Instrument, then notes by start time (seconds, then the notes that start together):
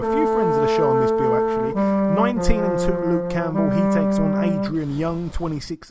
bassoon
0.00 A3
1.74 G3
2.35 F3
3.52 G3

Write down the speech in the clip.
a few friends of the show on this bill actually. 19 and 2, Luke Campbell. He takes on Adrian Young, 26